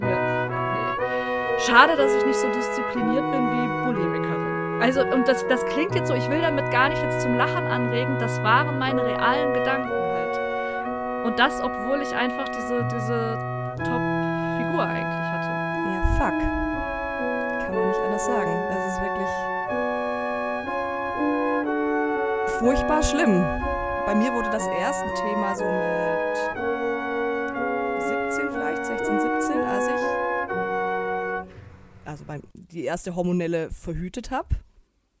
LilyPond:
<<
  \new Staff \with { instrumentName = "trumpet" } { \time 4/4 \tempo 4 = 61 b'8 cis''8 dis''4 e''4 fis''4 | cis''2 b'2~ | b'4 dis''4 fis''4 dis''4~ | dis''2 gis''2~ |
gis''2 a''2 | gis''2 fis''4 gis''4~ | gis''4 ais''4 gis''4 fis''4 | f''4 fis''4 gis''4 fis''4 | }
  \new Staff \with { instrumentName = "horn" } { \time 4/4 fis'4 b'2.~ | b'4 ais'4 fis'2~ | fis'4 b'4 cis''4 b'4~ | b'1~ |
b'4 cis''2. | d''4 cis''8 b'8 a'4 d''4 | cis''2 b'4 ais'4 | gis'4 ais'4 b'4 ais'4 | }
  \new Staff \with { instrumentName = "trombone" } { \time 4/4 dis'8 e'8 fis'4 gis'4 fis'4 | gis'4 fis'8 e'8 dis'2~ | dis'4 fis'2.~ | fis'2 e'2~ |
e'2 fis'2~ | fis'4 f'4 fis'2 | f'4 fis'8 f'8 dis'4 cis'4~ | cis'4. fis'4 f'8 fis'4 | }
  \new Staff \with { instrumentName = "tuba" } { \time 4/4 b,4 b8 ais8 gis4 dis4 | e4 fis4 b,2~ | b,4 b4 ais4 b4~ | b4 b,4 e2 |
e'8 dis'8 cis'8 b8 a8 gis8 fis4 | b4 cis'8 d'4 cis'8 b4 | cis'4 fis4 gis4 ais4 | b8 cis'8 ais8 dis'8 b8 cis'8 fis4 | }
>>